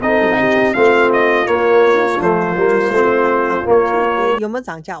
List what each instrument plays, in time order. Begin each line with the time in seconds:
0.00 tuba C4, trombone D#4, horn A4, trumpet D#5
0.38 horn G4
0.73 tuba A3, trombone C4, horn F4, trumpet F5
1.12 trumpet D#5
1.45 trombone A#3, tuba A#3, trumpet C#5
2.19 tuba F3, trombone A3, trumpet C5
2.56 tuba G3, trombone A#3
2.90 tuba A3, trombone C4
3.64 trombone A#3, tuba A#3, trumpet C#5